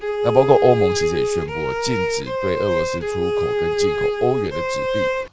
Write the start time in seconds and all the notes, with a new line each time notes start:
0.00 G#4
1.47 A#4
2.25 C5
3.00 G#4
4.50 C5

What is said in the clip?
那包括欧盟其实也宣布禁止对俄罗斯出口跟进口欧元的纸币，